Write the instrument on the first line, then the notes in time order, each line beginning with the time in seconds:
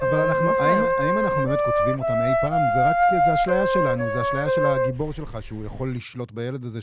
flute
0.00 C5
1.46 D5
1.99 E5
2.50 F5
3.47 C5
3.97 C#5
4.45 C5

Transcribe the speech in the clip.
אבל אנחנו, האם אנחנו באמת כותבים אותם אי פעם? זה רק, זה אשליה שלנו, זה אשליה של הגיבור שלך, שהוא יכול לשלוט בילד הזה,